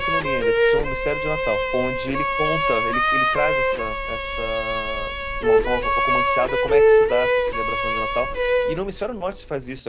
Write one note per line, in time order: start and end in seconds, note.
0.00 0.21 C#5
0.23 0.41 C5
0.41 0.83 A#4
0.83 2.08 C5
2.14 2.93 C#5
2.93 3.34 D#5
3.34 3.76 C5
3.77 5.43 C#5
5.43 5.63 A4
5.64 5.83 B4
5.83 6.45 C#5
6.48 6.68 B4
6.68 7.09 A4
7.09 7.51 B4
7.52 8.34 C#5
8.34 8.76 B4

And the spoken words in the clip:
que eu não li ainda, que se chama O Mistério de Natal, onde ele conta, ele, ele traz essa, essa uma forma romanceada como é que se dá essa celebração de Natal. E no Hemisfério Norte se faz isso.